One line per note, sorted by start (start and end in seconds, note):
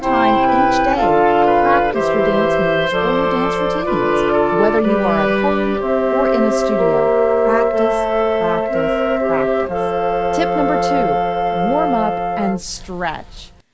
0.00 0.98 C3
0.00 0.97 E4
0.00 0.47 C5
0.00 0.95 G5
0.47 0.95 B4
0.95 1.94 D3
0.95 1.91 F4
0.95 1.45 A4
0.95 1.92 F5
1.45 1.94 B4
1.91 2.91 E3
1.91 2.87 G4
1.91 3.85 C5
1.91 2.90 E5
2.91 3.87 F3
2.91 3.83 A4
2.91 5.81 D5
3.83 4.83 D3
3.83 4.80 F4
3.83 4.32 B4
4.32 4.81 A4
4.83 5.80 G3
4.83 7.71 G4
4.83 5.80 B4
5.80 6.77 C4
5.80 12.57 C5
5.80 9.68 E5
6.77 7.72 A#3
7.71 8.68 A3
7.71 8.68 A4
8.68 9.64 C4
8.68 9.19 A#4
9.20 9.69 G4
9.68 12.58 F3
9.68 12.61 A4
9.68 12.59 F5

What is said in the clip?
time each day to practice your dance moves or your dance routines. Whether you are at home or in a studio, practice, practice, practice. Tip number two warm up and stretch.